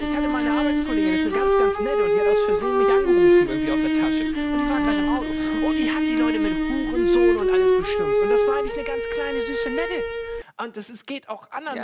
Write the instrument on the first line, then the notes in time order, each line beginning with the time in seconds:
viola
0.00 D4
0.85 D#4
1.30 G4
1.74 G#4
2.61 G4
3.04 F4
3.46 D#4
4.34 D4
5.20 D#4
6.94 F4
7.39 F#4
7.82 G#4
8.68 A#4